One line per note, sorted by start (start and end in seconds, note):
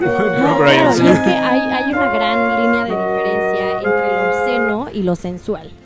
0.00 0.96 A#3
0.00 0.47 F#4
0.00 0.96 C#5
0.00 0.48 F#5
0.47 0.95 F4
0.47 0.95 A#5
0.96 1.91 C4
0.96 1.91 D#4
0.96 1.92 D#5
0.96 1.92 G#5
1.92 2.86 C#4
1.92 2.88 F4
1.92 2.87 C#5
1.92 2.87 F5
2.86 3.81 F#3
2.86 3.83 F#4
2.86 3.80 A#4
2.86 3.83 D#5
3.80 4.76 G#3
3.80 4.78 G#4
3.80 4.76 C5
3.80 4.79 F5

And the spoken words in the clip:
No, Brian claro, y Singer. es que hay, hay una gran línea de diferencia entre lo obsceno y lo sensual.